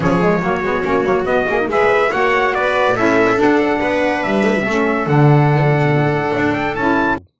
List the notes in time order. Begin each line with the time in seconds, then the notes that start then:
0.00 F3 C#4 G#4 C#5
0.21 G#3
0.42 F#3 A#3 F#4
0.62 G#3 B3
0.83 A#3 C#4
1.04 F#3 A#3
1.25 B3 D#5
1.48 A#3 G#4
1.60 D#4
1.68 G#3 G#4 B4 E5
2.11 A#3 F#4 C#5 F#5
2.54 B3 B4 D5
2.95 C#4 E4 A4 E5
3.36 D4 F#5
3.79 B3 B4
4.23 G3 E5
4.65 A3 C#4 A4
5.06 D3 D4 F#5
6.35 D4
6.53 G5
6.75 C#4 E4 A5